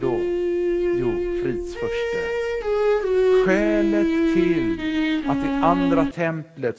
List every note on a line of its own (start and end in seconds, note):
0.01 1.75 F4
1.75 2.61 A#4
2.61 3.03 G#4
3.03 3.47 F#4
3.47 4.77 E4
4.77 5.21 D#4
5.23 6.09 C#4